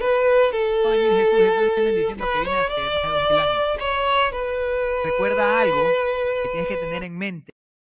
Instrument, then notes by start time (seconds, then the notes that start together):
violin
0.00 B4
0.52 A4
2.19 B4
2.45 C#5
2.69 D5
3.79 C#5
4.31 B4